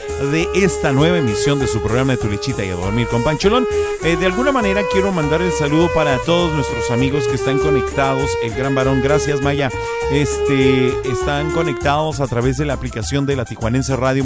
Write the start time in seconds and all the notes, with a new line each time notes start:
0.00 G#4
2.83 A#4
3.42 G#4
3.99 F#4
4.55 B4
5.13 A#4
5.68 B4
6.26 A#4
7.10 G#4
7.38 G4
7.92 A#4
8.53 G#4
9.68 A#4
10.22 G#4
11.04 F#4
11.37 F4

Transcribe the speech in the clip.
de esta nueva emisión de su programa de Tu Lechita y a Dormir con Pancholón. Eh, de alguna manera quiero mandar el saludo para todos nuestros amigos que están conectados. El gran varón, gracias Maya. Este, están conectados a través de la aplicación de la Tijuanense Radio.